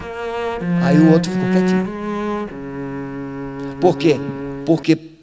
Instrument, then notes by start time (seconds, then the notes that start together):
cello
0.00 A#3
0.61 F3
1.25 F#3
1.85 G#3
2.50 C#3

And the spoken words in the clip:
Aí o outro ficou quietinho. Por quê? Porque